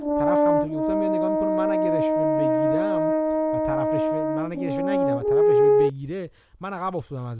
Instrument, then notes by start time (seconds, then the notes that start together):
horn
0.00 D4
0.67 D#4
4.54 C#4
5.21 G#4